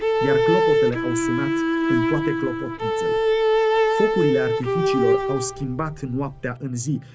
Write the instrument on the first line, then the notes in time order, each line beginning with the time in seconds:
violin
0.00 A4
0.94 E4
2.78 A4
4.63 G4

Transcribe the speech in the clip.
iar clopotele au sunat în toate clopotnițele. Focurile artificiilor au schimbat noaptea în zi,